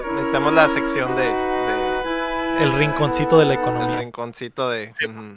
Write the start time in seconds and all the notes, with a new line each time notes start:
0.00 C#4 E4 A#4 C#5
1.02 D#4 F#4 B4 F#5
2.03 E4 G#5
3.02 B3 A4 F#5
3.53 D#4